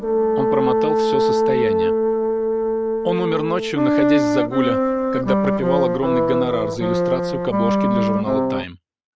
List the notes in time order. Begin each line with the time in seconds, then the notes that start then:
0.00 A3
3.74 D4
4.49 C4
5.25 G3
5.60 F3
6.00 E3
6.79 F3
7.50 G3
8.23 C3